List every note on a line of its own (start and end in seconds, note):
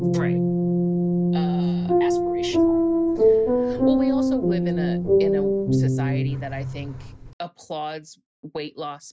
0.00 1.89 F3
1.89 2.52 F4
2.53 3.16 E4
3.18 3.46 A3
3.46 3.78 B3
3.79 4.41 C4
4.41 5.04 F3
5.06 5.66 G3
5.66 6.30 C3